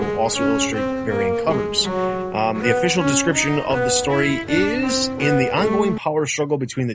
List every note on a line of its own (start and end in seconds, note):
0.00 0.34 G#3
0.34 0.71 C#4
0.72 1.09 C4
1.09 1.47 A#3
1.49 1.85 G#3
1.85 2.60 F#3
2.61 2.98 B3
2.98 3.32 C#4
3.32 3.70 D#4
3.73 4.09 B3
4.09 4.47 E4
4.48 4.82 D4
4.82 5.20 C4
5.21 5.58 B3
5.61 5.98 A3